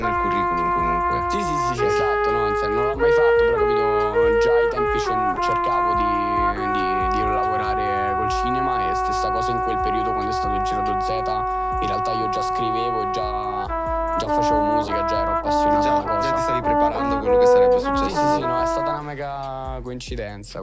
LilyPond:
\new Staff \with { instrumentName = "trombone" } { \time 4/4 \tempo 4 = 101 f'2. gis'4~ | gis'4 ais'4 gis'4 ais'4 | gis'8 fis'8 f'2 fis'4~ | fis'1~ |
fis'1~ | fis'2. e'4 | d'4 e'4 d'4 e'4 | d'8 cis'8 b4 cis'8 d'8 e'4 | }